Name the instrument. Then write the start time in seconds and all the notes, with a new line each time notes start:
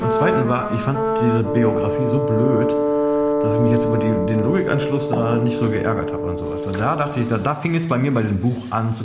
bassoon
0.00 A3
0.43 G#3
0.93 A3
1.42 D3